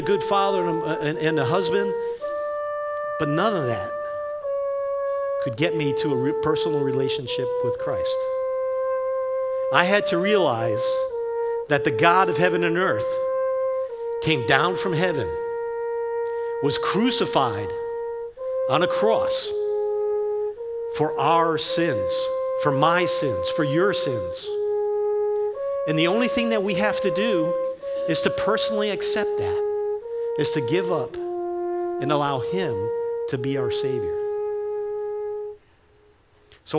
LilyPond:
\new Staff \with { instrumentName = "horn" } { \time 4/4 \tempo 4 = 54 a'4 ais'4 d''2 | cis''4 a'4. b'8 c''4~ | c''4 d''8 c''8 ais'8 a'4 c''8~ | c''8 ais'2.~ ais'8~ |
ais'8 c''4 gis'4 ais'4 c''8~ | c''2 gis'4 cis''4 | c''4 cis''4 gis'4 ais'4 | f'4 ais'4 gis'2 | }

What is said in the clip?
good father and a, and a husband. But none of that could get me to a re- personal relationship with Christ. I had to realize that the God of heaven and earth came down from heaven, was crucified on a cross for our sins, for my sins, for your sins. And the only thing that we have to do is to personally accept that, is to give up and allow Him to be our Savior. So